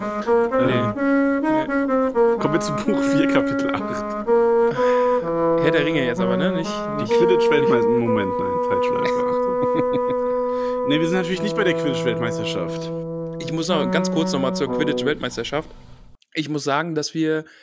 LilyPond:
\new Staff \with { instrumentName = "bassoon" } { \time 4/4 \tempo 4 = 127 gis8 ais8 c'8 gis8 cis'4 dis'8 cis'8 | c'8 ais8 gis4 cis'2 | gis4 ais4 b4 e4~ | e4 fis4 gis4 ais4~ |
ais4 b2.~ | b1 | e1~ | e4 fis2 b,4 | }